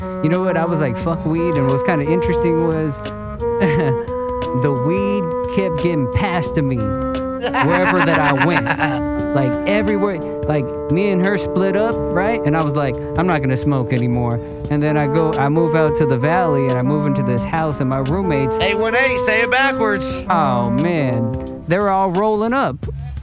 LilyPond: \new Staff \with { instrumentName = "bassoon" } { \time 4/4 \tempo 4 = 89 fis2 b4 ais4 | gis4 ais4 b2~ | b2 c'4 cis'4~ | cis'4 d'2 d4~ |
d1~ | d2 a4 ais4 | b4 g4 gis4 a4 | b4 c'4 g4 c4 | }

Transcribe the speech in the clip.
You know what? I was like, fuck weed. And what's kind of interesting was the weed kept getting passed to me wherever that I went. Like everywhere. Like me and her split up, right? And I was like, I'm not going to smoke anymore. And then I go, I move out to the valley and I move into this house and my roommates, Eight one eight. Say it backwards. oh man, they were all rolling up.